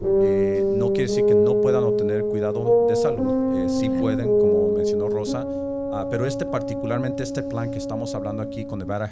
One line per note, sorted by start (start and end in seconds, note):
0.02 1.06 G3
1.06 2.64 G#3
2.64 3.16 A#3
3.17 4.21 C4
4.21 5.26 G#3
5.26 8.93 C#4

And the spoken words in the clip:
eh, no quiere decir que no puedan obtener cuidado de salud. Eh, sí Claro. pueden, como mencionó Rosa. Ah, pero este, particularmente este plan que estamos hablando aquí con Nevada